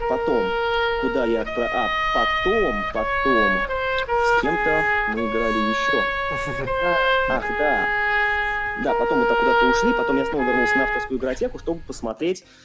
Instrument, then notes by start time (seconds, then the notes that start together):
oboe
0.00 A#4
1.45 D#5
2.94 C#5
3.68 C5
4.07 A#4
4.43 G#4
5.15 C#5
6.65 C5
7.40 G#4
8.87 A#4
10.37 G#4